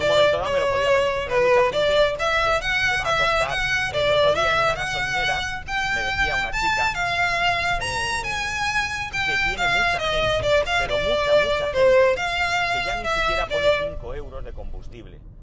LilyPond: \new Staff \with { instrumentName = "violin" } { \time 4/4 \tempo 4 = 138 d''4 cis''2 b'4 | d''4 e''4 fis''4 e''4 | fis''4 d''4 e''4 fis''4~ | fis''4 g''2 a''4 |
f''2 ais''4 gis''4~ | gis''4 g''4 f''4 dis''4 | d''8 f''8 d''2 c''4 | f''2 e''4 d''4 | }